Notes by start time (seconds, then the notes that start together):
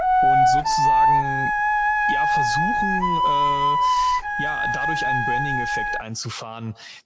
0.00 F#5
0.63 A5
1.21 G#5
2.99 B5
4.22 G#5